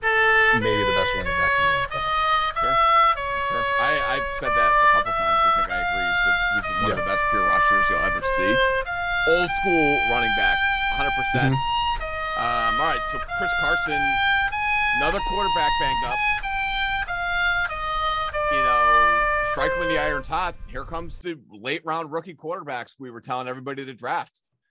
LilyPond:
\new Staff \with { instrumentName = "oboe" } { \time 4/4 \tempo 4 = 95 a'4 b'4 cis''4 dis''4 | e''4 cis''2 d''4 | e''4 f''4. dis''8 d''4~ | d''4 c''4 f''4 g''4~ |
g''2~ g''16 ais''8. dis''4~ | dis''4 f''4 g''4 gis''4 | ais''4. gis''8 g''4 f''4 | dis''4 d''2 c''4 | }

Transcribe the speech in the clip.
maybe the best running back in the NFL. Sure. Sure. I, I've said that a couple times. I think I agree. He's, the, he's one yeah. of the best pure rushers you'll ever see. Old school running back, 100%. mm hmm um, all right. So Chris Carson, another quarterback banged up. You know, strike when the iron's hot. Here comes the late round rookie quarterbacks we were telling everybody to draft.